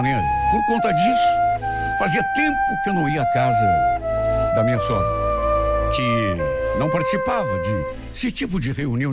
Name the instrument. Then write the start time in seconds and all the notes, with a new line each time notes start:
flute
0.00 G#5
0.77 F5
1.60 G5
3.18 F5
4.00 E5
4.76 D5
6.37 C5